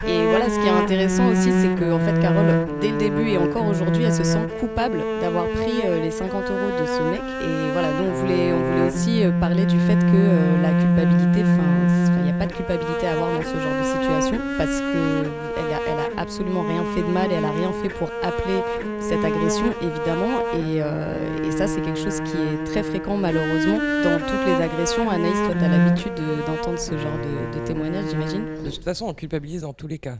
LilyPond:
\new Staff \with { instrumentName = "cello" } { \time 4/4 \tempo 4 = 67 a8 gis8 fis4 e4 d4 | e4 a2 b4 | c'4 c4 f2~ | f2 ais4 c'4 |
cis'4 ais4 gis2 | ais4 gis4 ais4 dis4~ | dis2 dis'8 d'8 c'8 ais8 | gis8 f8 ais4 ais,4 dis4 | }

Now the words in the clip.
Et voilà, ce qui est intéressant aussi c'est que en fait Carole dès le début et encore aujourd'hui, elle se sent coupable d'avoir pris euh, les 50 euros de ce mec. Et voilà, nous on voulait on voulait aussi euh, parler du fait que la culpabilité, enfin il n'y a pas de culpabilité à avoir dans ce genre de situation parce que elle elle a absolument rien fait de mal et elle a rien fait pour appeler cette agression, évidemment. Et, euh, et ça, c'est quelque chose qui est très fréquent, malheureusement, dans toutes les agressions. Anaïs, toi, tu as l'habitude de- d'entendre ce genre de, de témoignages, j'imagine? De toute façon, on culpabilise dans tous les cas.